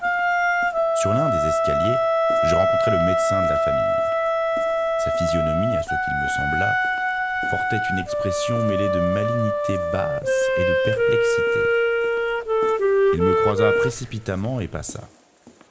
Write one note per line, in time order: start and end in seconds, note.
0.00 0.72 F5
0.72 5.84 E5
5.86 8.05 F#5
8.05 10.23 D5
10.23 10.96 C5
10.96 12.42 A#4
12.45 12.79 A4
12.79 13.15 G4
13.16 13.53 A4
13.54 13.90 A#4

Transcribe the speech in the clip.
Sur l'un des escaliers, je rencontrai le médecin de la famille. Sa physionomie, à ce qu'il me sembla, portait une expression mêlée de malignité basse et de perplexité. Il me croisa précipitamment et passa.